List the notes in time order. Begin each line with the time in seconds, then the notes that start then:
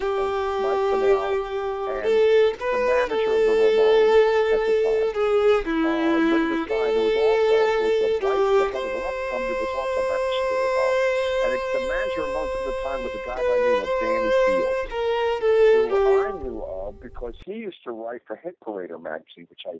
0.00 G4
2.03 A4
2.60 B4
3.09 A4
5.13 G#4
5.65 E4
6.67 A4
8.21 G4
8.74 C5
13.37 B4
13.83 C5
14.90 A#4
15.41 A4
15.89 G4